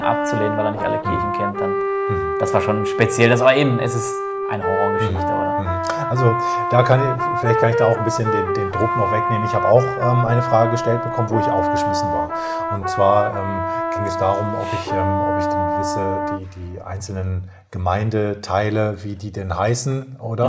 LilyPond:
\new Staff \with { instrumentName = "trombone" } { \time 4/4 \tempo 4 = 117 d'4. dis'8 f'4 g'4~ | g'1~ | g'4 a'4 d'4 e'4 | f'4. e'8 f'8 a'8 ais'8 e'8 |
a'8 g'8 f'2 g'8 f'8 | e'2 d'2 | e'4 fis'4 e'2~ | e'4 d'2. | }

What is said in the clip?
abzulehnen, weil er nicht alle Kirchen mhm. kennt, dann, mhm. das war schon speziell. Das war eben, es ist eine Horrorgeschichte, mhm. oder? Mhm. Also da kann ich, vielleicht kann ich da auch ein bisschen den, den Druck noch wegnehmen. Ich habe auch ähm, eine Frage gestellt bekommen, wo ich aufgeschmissen war. Und zwar ähm, ging es darum, ob ich, ähm, ob ich denn wisse, die, die einzelnen Gemeindeteile, wie die denn heißen, oder?